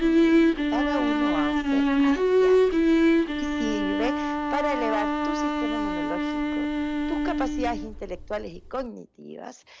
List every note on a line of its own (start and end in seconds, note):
0.00 0.54 E4
0.57 1.64 D4
1.64 2.16 C#4
2.16 2.70 F#4
2.71 3.26 E4
3.27 7.86 D4